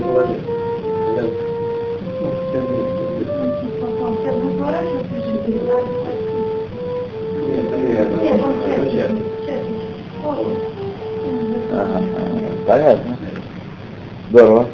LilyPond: \new Staff \with { instrumentName = "horn" } { \time 4/4 \tempo 4 = 148 f'4 ais'4 a'4 ais'4~ | ais'4 c''2. | d''4 a'2~ a'8 b'8~ | b'8 cis''4 b'4. a'4~ |
a'8 b'4 a'2~ a'8~ | a'1~ | a'4 ais'8 a'4 g'8 a'4~ | a'1 | }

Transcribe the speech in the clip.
положение. Нет, Нет, нет, Ага, понятно. Здорово.